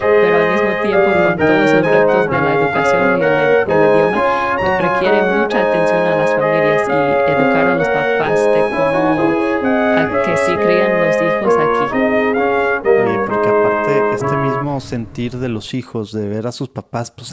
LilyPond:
<<
  \new Staff \with { instrumentName = "trumpet" } { \time 4/4 \tempo 4 = 131 dis''2 f''4 g''4 | gis''8 fis''8 f''2 fis''4 | gis''2 ais''8 gis''8 fis''4 | gis''2 dis''4 f''4~ |
f''4 fis''4 gis''2~ | gis''4 fis''4 e''4 dis''4~ | dis''4 cis''4 dis''4 f''4 | dis''8 cis''8 c''2 cis''4 | }
  \new Staff \with { instrumentName = "horn" } { \time 4/4 c''2 d''4 dis''8 cis''8 | c''4 gis'4 cis''2 | c''4 cis''2. | c''2. cis''4~ |
cis''2 c''4 cis''4 | c''16 b'16 cis''8 dis''4 cis''4 c''4~ | c''4 ais'4 gis'2 | ais'4 gis'2. | }
  \new Staff \with { instrumentName = "trombone" } { \time 4/4 gis'2. ais'4 | dis'4 cis'4 gis'4 ais'4 | dis'4 f'4 fis'8 f'8 dis'8 cis'8 | dis'2 gis'2~ |
gis'4 ais'4 dis'4 e'8 fis'8 | gis'1~ | gis'4 f'4 dis'4 cis'4 | ais4 dis'2 e'4 | }
  \new Staff \with { instrumentName = "tuba" } { \time 4/4 gis2 g8 f8 dis4 | gis4 cis4 cis'8 c'8 ais4 | gis4 cis'4 fis4 gis4~ | gis2. cis'4 |
c'4 ais4 gis4 cis'8 dis'8 | e'4 c'4 cis'4 gis4~ | gis4 ais4 c'4 cis'4 | g4 gis2 cis4 | }
>>